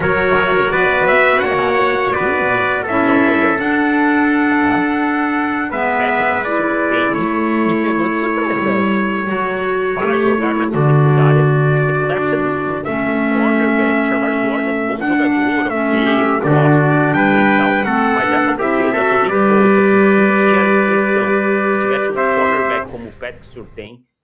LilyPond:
<<
  \new Staff \with { instrumentName = "trumpet" } { \time 4/4 \tempo 4 = 84 cis''4 d''8 e''8 fis''4 d''4 | e''4 fis''2. | e''4 d''4 cis''2~ | cis''2. d''4~ |
d''2 e''2~ | e''4 fis''4 e''4 d''4 | g''4 fis''4 e''4 d''4~ | d''2. e''4 | }
  \new Staff \with { instrumentName = "trumpet" } { \time 4/4 ais'4 b'4 cis''4 b'4 | a'1 | b'2 a'2~ | a'1~ |
a'1~ | a'2~ a'8 g'8 fis'4 | b'4 a'4 g'8 a'8 b'4~ | b'2. c''4 | }
  \new Staff \with { instrumentName = "clarinet" } { \time 4/4 fis'1 | e'4 d'2. | b4 e'2.~ | e'4 fis'4 g'8 e'8 fis'4~ |
fis'2 cis'2~ | cis'4 d'4 cis'4 d'4~ | d'4 c'8 d'8 e'8 fis'8 g'4~ | g'1 | }
  \new Staff \with { instrumentName = "double bass" } { \time 4/4 fis4 b4 ais4 b4 | cis'4 d'2. | gis2 a2 | g4 fis4 a4 d4~ |
d4 d'4 a2~ | a4 d'4 a4 d4 | g4 a8 b8 c'4 g4~ | g2. c'4 | }
>>